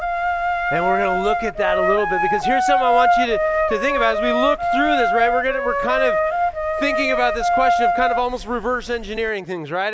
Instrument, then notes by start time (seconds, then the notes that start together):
flute
0.00 F5
1.55 D#5
1.97 G#5
2.41 F#5
2.82 F5
3.28 D#5
3.69 C#5
4.12 D#5
4.57 F5
5.46 C#5
5.87 D#5
6.30 F5
6.53 D#5
7.38 F5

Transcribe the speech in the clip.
And we're going to look at that a little bit because here's something I want you to, to think about as we look through this, right? We're, gonna, we're kind of thinking about this question of kind of almost reverse engineering things, right?